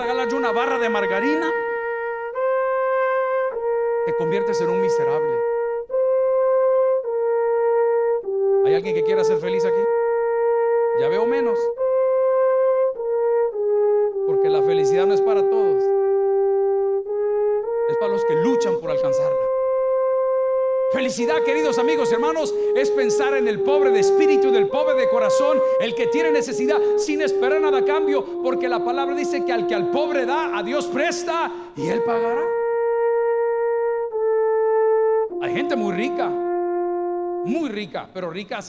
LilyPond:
\new Staff \with { instrumentName = "horn" } { \time 4/4 \tempo 4 = 51 ais'2 c''4 ais'4~ | ais'4 c''4 ais'4 g'8 a'8 | ais'2 c''4 ais'8 gis'8 | g'2~ g'8 gis'8 ais'4 |
c''2 ais'4 gis'4 | g'4 c''4 ais'8 gis'8 g'4 | f'2. ais'4~ | ais'4 a'4 f'2 | }